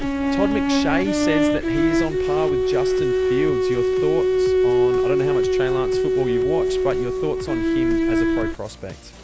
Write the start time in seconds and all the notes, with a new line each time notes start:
0.00 C#4
1.05 D4
1.63 E4
2.10 F#4
7.47 E4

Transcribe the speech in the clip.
Todd McShay says that he is on par with Justin Fields. Your thoughts on, I don't know how much Trey Lance football you've watched, but your thoughts on him as a pro prospect.